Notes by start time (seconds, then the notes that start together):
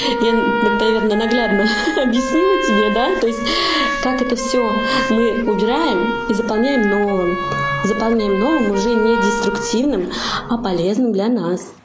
0.00 A#4
1.10 G#4
2.14 C5
3.25 C#5
4.36 C5
5.44 A#4
6.52 G#4
7.07 C#5
8.17 C5
8.72 A#4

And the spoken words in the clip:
Я, наверное, наглядно объяснила тебе, да, то есть как это все мы убираем и заполняем новым. Заполняем новым уже не деструктивным, а полезным для нас.